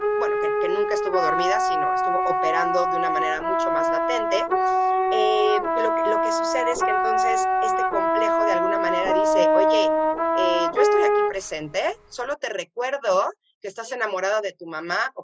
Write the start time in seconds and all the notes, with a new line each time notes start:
0.00 G#4
1.13 F#4
3.40 E4
4.50 F#4
5.63 E4
6.80 F#4
7.92 E4
9.08 D#4
10.16 E4
10.76 G#4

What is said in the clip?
bueno, que, nunca estuvo dormida, sino estuvo operando de una manera mucho más latente, eh, lo, lo que sucede es que entonces este complejo de alguna manera dice, oye, eh, yo estoy aquí presente, solo te recuerdo que estás enamorada de tu mamá o